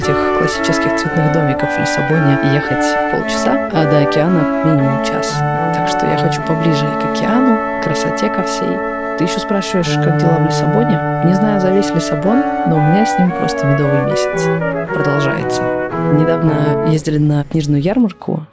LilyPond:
<<
  \new Staff \with { instrumentName = "flute" } { \time 4/4 \tempo 4 = 113 d''4 e''4 fis''4 g''4~ | g''4 fis''4 e''4 d''4 | e''2 fis''2 | e''1~ |
e''2~ e''8 fis''4.~ | fis''2~ fis''8 e''8 fis''4 | g''4 fis''8 e''8 d''4 cis''8 d''16 e''16 | cis''4 b'4 gis'4 a'4 | }
  \new Staff \with { instrumentName = "trumpet" } { \time 4/4 a'2. b'4 | a'2. g'4 | e'4 a'2.~ | a'1~ |
a'1~ | a'1 | b'4 cis''4. b'4 ais'16 gis'16 | ais'4 fis'4 e'2 | }
  \new Staff \with { instrumentName = "horn" } { \time 4/4 fis'4 e'4 d'2 | e'4 d'4 cis'4 d'4 | cis'2 d'2 | cis'1~ |
cis'2~ cis'8 d'4.~ | d'1~ | d'4 cis'4 d'8 fis'8 g'8 cis'8 | fis'8 e'8 dis'4 b4 a4 | }
  \new Staff \with { instrumentName = "double bass" } { \time 4/4 d'4 cis'4 c'4 b4 | cis'4 d'4 a4 b4 | cis'4 a4 d8 e8 fis8 d8 | a1~ |
a2~ a8 d4.~ | d2 d'4 cis'4 | b4 ais4 b4 e4 | fis4 b,4 e4 cis4 | }
>>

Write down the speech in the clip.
этих классических цветных домиков в Лиссабоне ехать полчаса, а до океана минимум час. Так что я хочу поближе и к океану, к красоте ко всей. Ты еще спрашиваешь, как дела в Лиссабоне? Не знаю за весь Лиссабон, но у меня с ним просто медовый месяц. Продолжается. Недавно ездили на книжную ярмарку